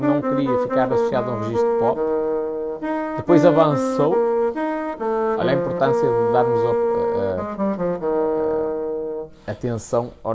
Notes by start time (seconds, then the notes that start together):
0.00 D4
0.21 C4
0.45 B3
0.68 C4
0.89 A#3
1.10 G#3
1.52 A#3
1.93 D#3
2.80 D#4
3.26 D4
3.68 C4
4.09 A#3
4.54 D#4
4.99 A3
5.39 F3
5.82 A#3
7.36 G#3
7.57 G3
7.77 F3
7.99 D#3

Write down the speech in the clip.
não queria ficar associado a um registro pop. Depois avançou Olha a importância de darmos uh, uh, atenção ao